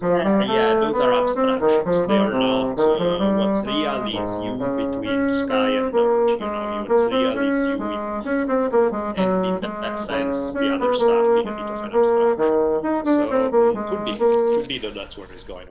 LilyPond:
\new Staff \with { instrumentName = "bassoon" } { \time 4/4 \tempo 4 = 131 f8 g8 a4 b4 c'8 dis8 | f8 g8 c4 dis8 f8 g4 | gis4 gis,4 cis4 cis'4 | c'4 ais4 gis4 ais8 c'8 |
cis'4 gis4 cis'8 c'8 ais8 gis8 | fis4 gis4 cis4 cis'8 b8 | ais4 gis4 ais4 dis4 | dis'8 d'8 c'8 ais8 gis4 ais4 | }